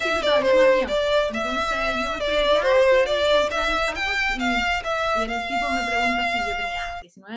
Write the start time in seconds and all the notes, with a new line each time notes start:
0.00 E5
0.22 D5
0.41 C5
0.88 D5
1.33 E5
2.20 D5
2.62 C5
3.06 D5
3.50 E5
3.95 G5
4.39 F5
4.84 E5
5.27 F5